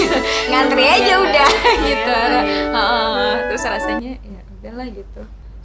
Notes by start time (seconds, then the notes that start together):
0.00 C#4 E4 A4 E5
0.42 D4 F#5
0.88 B3 B4 G5
1.33 C#4 E4 A4 A5
1.79 A3 A4 C#5
2.23 D4 D5 F#5
2.79 C#4
3.12 B3 B4 G#5
3.55 C#4 E4 C#5 A5
3.80 D#4 F#4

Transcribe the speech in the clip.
Ngantri Lumayan aja lah, udah lumayan gitu. ya. Ha, ha, terus rasanya ya udahlah gitu.